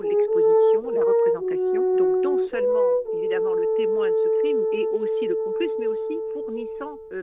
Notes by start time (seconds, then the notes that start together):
0.00 G#4
0.26 A4
0.84 A#4
1.38 F#4
2.52 B4
3.05 A4